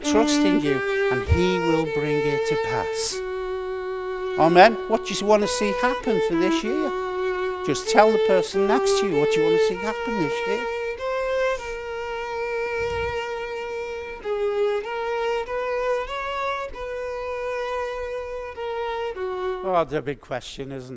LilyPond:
\new Staff \with { instrumentName = "violin" } { \time 4/4 \tempo 4 = 97 d'4 g'4 ais'4 a'4~ | a'4 fis'2.~ | fis'8. b'4 a'8 e'8 fis'4~ fis'16~ | fis'8. a'4 g'4 a'4 ais'16~ |
ais'4.~ ais'16 c''4 ais'4~ ais'16~ | ais'2. gis'4 | ais'4 b'4 cis''4 b'4~ | b'2 ais'4 fis'4 | }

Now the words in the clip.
trusting you, and He will bring it to pass. Amen. What do you want to see happen for this year? Just tell the person next to you what you want to see happen this year. Oh, the big question, isn't